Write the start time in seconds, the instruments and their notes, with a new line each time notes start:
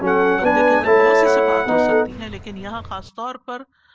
0.00 tuba F#3, trombone C#4, horn A4, trumpet F#5
0.40 tuba B3, trombone D4, horn B4, trumpet G#5
0.83 tuba A3, trombone E4, horn C#5, trumpet A5
1.25 trumpet F#5
1.65 tuba B3, trombone D#4, horn B4
1.88 horn A4